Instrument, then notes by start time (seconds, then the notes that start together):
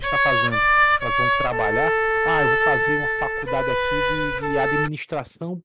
oboe
0.02 C#5
0.51 D5
1.00 C#5
1.51 A4
3.46 B4
4.41 A4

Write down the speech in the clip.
está fazendo. Elas vão trabalhar. Ah, eu vou fazer uma faculdade aqui de, de administração,